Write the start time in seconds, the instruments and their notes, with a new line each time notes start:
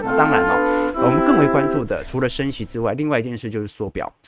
0.00 bassoon A3, clarinet C4, oboe F4, flute A4
0.46 bassoon B3, clarinet D4
0.92 bassoon C4, oboe E4, clarinet E4, flute G4